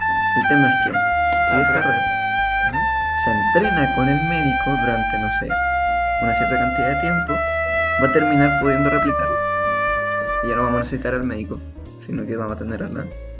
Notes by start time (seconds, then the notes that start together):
0.00 A5
0.43 G5
0.93 F5
1.80 G5
2.72 A5
3.62 G5
5.49 F5
7.27 E5
8.18 F5
8.64 E5
9.07 D5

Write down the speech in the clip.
El tema es que Claro, esa pero- red se entrena con el médico durante, no sé, una cierta cantidad de tiempo, va a terminar pudiendo replicarlo. Y ya no vamos a necesitar al médico, sino que vamos a tener a la